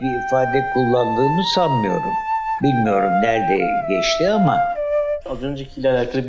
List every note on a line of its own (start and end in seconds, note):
0.00 0.95 G5
0.95 1.43 A5
1.43 1.88 A#5
1.88 2.60 A5
2.62 2.85 G5
2.85 3.32 F5
3.33 3.57 G5
3.58 3.81 F5
3.81 4.29 E5
4.32 4.75 F5
4.75 5.23 D5